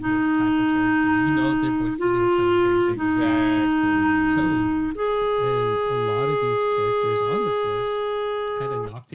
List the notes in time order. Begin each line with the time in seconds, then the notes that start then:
0.00 D#4
1.98 F4
2.96 D#4
4.94 G#4